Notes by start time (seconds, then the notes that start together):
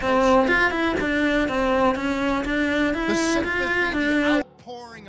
0.01 C4
0.47 F4
0.70 E4
1.00 D4
1.48 C4
1.95 C#4
2.45 D4
2.94 E4
3.44 F4
3.93 D4